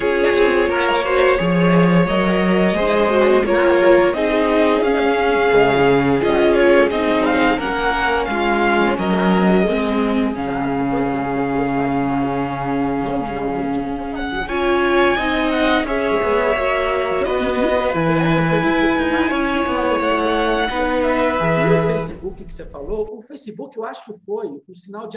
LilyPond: <<
  \new Staff \with { instrumentName = "violin" } { \time 4/4 \tempo 4 = 87 cis''2. dis''4~ | dis''4 cis''4 dis''4 f''4~ | f''4 dis''8 cis''8 dis''8 f''8 fis''4 | f''4 dis''2 f''4~ |
f''1~ | f''8 fis''8 gis''4. fis''8 e''4~ | e''4 dis''4 gis''2~ | gis''4 fis''4. e''4. | }
  \new Staff \with { instrumentName = "violin" } { \time 4/4 gis'4 ais'8 c''8 cis''2 | c''4 ais'4 gis'2~ | gis'2. ais'4 | f'4 ais'4 gis'2~ |
gis'1~ | gis'4 cis''4 dis''4 cis''4~ | cis''4 b'2. | cis''2 b'2 | }
  \new Staff \with { instrumentName = "viola" } { \time 4/4 f'4. fis'8 gis'4 ais'4 | gis'8 fis'8 f'4 dis'4 cis'4~ | cis'4 f'4 dis'4 cis'4~ | cis'2 c'4 cis'4~ |
cis'1~ | cis'4 f'4 dis'4 gis'4 | fis'2 e'2~ | e'2 dis'4 gis'4 | }
  \new Staff \with { instrumentName = "cello" } { \time 4/4 cis'8 c'8 ais4 f4 fis4 | gis4 ais4 c'4 cis'4 | cis4 cis'4 c'4 ais4 | gis4 fis4 gis4 cis4~ |
cis1~ | cis4 cis'4 c'4 cis'8 b8 | ais4 b4 e4 e'8 dis'8 | cis'8 b8 a4 b4 e4 | }
>>